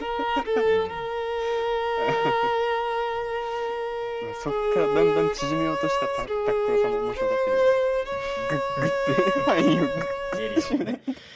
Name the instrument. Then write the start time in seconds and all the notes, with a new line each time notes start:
violin
0.00 A#4
0.45 A4
0.88 A#4
4.47 G#4
5.37 C#5
6.27 G#4
7.16 C5
8.05 C#5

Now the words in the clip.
うん、まあそっからだんだん縮めようとしたタタククロさんも面白かったけどね。グッグって。範囲をグッグエリアをね